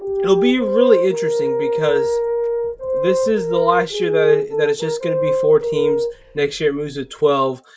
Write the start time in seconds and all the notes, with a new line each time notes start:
0.00 G4
0.56 C5
1.09 A#4
2.79 C5
3.33 A#4
3.90 G#4
4.49 A4
4.79 A#4
5.00 C5
5.60 A#4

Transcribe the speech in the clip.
It'll be really interesting because this is the last year that that it's just going to be four teams. Next year it moves to 12.